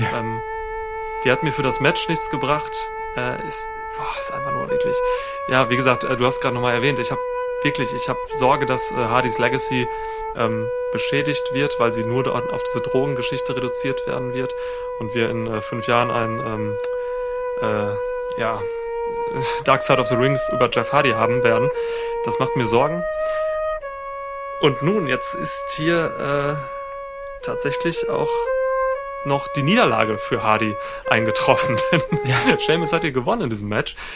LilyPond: \new Staff \with { instrumentName = "flute" } { \time 4/4 \tempo 4 = 58 a'1 | cis''8 b'8 cis''4 b'2 | a'2 b'2~ | b'2. cis''4 |
b'2 ais'4 dis''4 | cis''8 b'8 ais'4 dis''4 cis''4~ | cis''2~ cis''8 b'8 ais'8 c''8 | cis''2 c''4 gis'4 | }